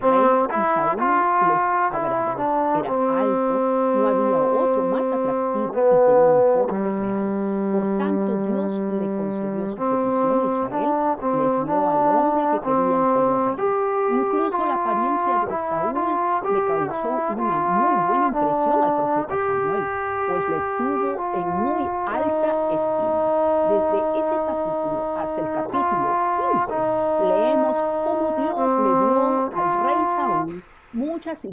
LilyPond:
\new Staff \with { instrumentName = "trombone" } { \time 4/4 \tempo 4 = 63 c'8 e'8 f'4 e'8 d'8 c'4~ | c'2 b4 g4~ | g2~ g16 c'4 d'8 c'16~ | c'16 d'4 c'4 g'4 f'8.~ |
f'16 e'8 f'8 g'8 e'8 f'4 d'8.~ | d'16 g'2 f'4 dis'8.~ | dis'2. f'4 | dis'2 c'4 f'4 | }